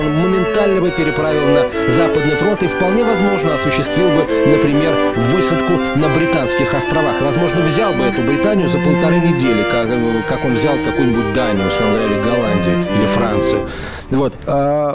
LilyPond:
<<
  \new Staff \with { instrumentName = "violin" } { \time 4/4 \tempo 4 = 140 e''2 fis''4 d''4 | e''4 fis''4 g''4 f''4 | e''4 d''4 c''4 d''4 | e''4. f''8 g''4 a''4~ |
a''4 g''2. | a''2 f''4 g''4~ | g''2. f''4 | dis''8 d''8 dis''4 d''4 c''4 | }
  \new Staff \with { instrumentName = "violin" } { \time 4/4 cis''2. b'4 | a'2 g'2~ | g'2 a'4 g'4~ | g'2 c''2 |
d''2. c''4~ | c''2 d''4 ais'4~ | ais'2~ ais'8 c''8 d''4 | c''2 b'4 g'4 | }
  \new Staff \with { instrumentName = "viola" } { \time 4/4 a'2 fis'2 | e'4 d'2. | c'4 d'4 e'4 d'4 | c'2 g'8 e'8 f'4~ |
f'2. e'4 | f'2. dis'4~ | dis'4. f'8 g'8 gis'8 g'4~ | g'4 gis'8 f'8 d'8 dis'16 f'16 e'4 | }
  \new Staff \with { instrumentName = "cello" } { \time 4/4 a2 ais4 b4 | cis'4 d'4 b2 | c'4 b4 a4 b4 | c'2 e'8 c'8 f'8 e'8 |
d'8 c'8 ais8 a8 ais8 g8 c'4 | f2 ais4 dis4~ | dis2 dis'4 b4 | c'4 f4 g4 c4 | }
>>